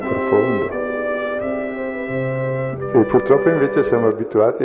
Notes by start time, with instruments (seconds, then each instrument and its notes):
0.00 tuba C4, trombone C4, horn G4, trumpet E5
0.71 tuba B3, trombone G4, trumpet D5, horn D5
1.40 tuba C4, trumpet E5
1.75 horn C5
1.92 horn B4
2.07 tuba C3, horn C5
2.75 tuba G3, horn B4, trumpet D5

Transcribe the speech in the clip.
profondo. E purtroppo invece siamo abituati